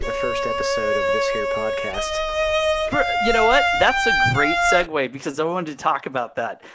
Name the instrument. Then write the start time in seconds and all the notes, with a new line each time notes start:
violin
0.02 C#5
1.94 D#5
2.91 F5
3.87 G5
4.34 F5